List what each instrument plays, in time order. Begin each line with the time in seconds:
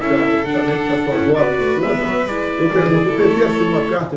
0.00 double bass C#4, viola E4, violin A4, trumpet E5
0.45 double bass D4, viola D4, trumpet F#5
1.11 double bass C#4, viola E4
1.34 double bass B3, viola F#4, violin B4, trumpet D5
1.59 double bass A3
1.80 double bass G#3, viola B3, trumpet E5
2.05 double bass F#3
2.25 double bass G#3, viola E4, trumpet D5
2.73 double bass E3, violin G#4
3.07 violin A4
3.18 double bass A3, trumpet C#5